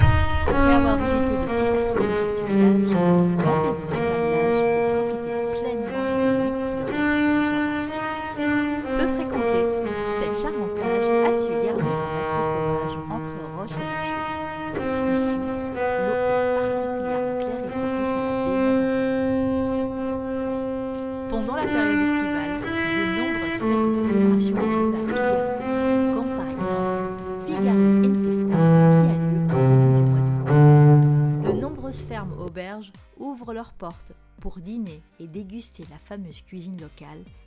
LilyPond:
\new Staff \with { instrumentName = "double bass" } { \time 4/4 \tempo 4 = 61 dis'8 cis'8 c'8 ais8 gis8 g8 f8 dis8 | ais2 c'4 d'4 | dis'8 d'8 c'8 ais8 gis4 ais4 | dis2 dis'4 c'4 |
b2 c'2~ | c'2 d'4 e'4 | a8 g8 a8 b8 c'4 fis4 | g4 e4 c4 d4 | }